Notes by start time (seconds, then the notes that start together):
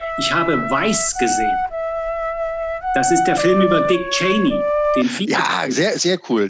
0.00 E5
1.12 F#5
1.70 E5
2.80 F#5
3.36 D5
3.92 C#5
4.49 D5